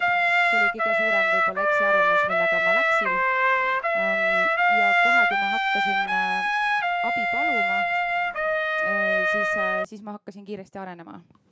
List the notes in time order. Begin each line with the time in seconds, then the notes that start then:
0.00 F5
0.78 E5
1.55 D5
2.29 E5
3.05 C5
3.83 E5
4.57 F5
5.30 G5
6.07 G#5
6.81 F5
8.34 D#5